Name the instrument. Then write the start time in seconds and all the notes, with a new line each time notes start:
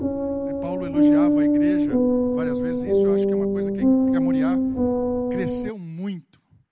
tuba
0.00 C#4
0.93 D4
1.90 B3
2.86 G3
3.80 C4
4.76 B3